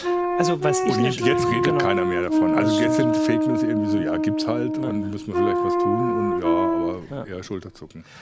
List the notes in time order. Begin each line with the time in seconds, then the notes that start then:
0.00 F4
0.58 F#4
1.17 F4
2.25 D#4
5.30 F4
6.40 E4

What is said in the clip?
Also was ich und nicht, jetzt redet genau. keiner mehr davon. Also jetzt sind Fake News irgendwie so, ja, gibt's halt ja. und muss man vielleicht was tun und ja, aber ja. eher Schulterzucken.